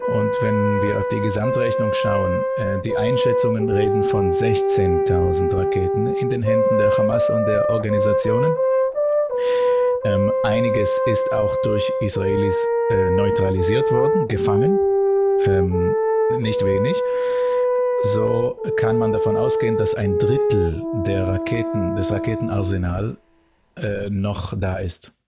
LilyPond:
\new Staff \with { instrumentName = "horn" } { \time 4/4 \tempo 4 = 84 b'2 c''2 | b'4 g'2.~ | g'4 c''4 d''4 c''8 b'8 | c''8 d''8 b'4 c''2~ |
c''4 ais'2 a'4 | g'2 a'4 b'4~ | b'2 a'2 | gis'4 e'2. | }